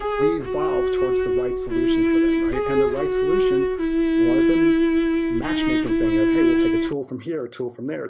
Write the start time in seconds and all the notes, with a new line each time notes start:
0.00 G#4
0.44 F#4
1.70 E4
2.52 G#4
2.96 F#4
3.78 E4
5.42 D#4
5.87 E4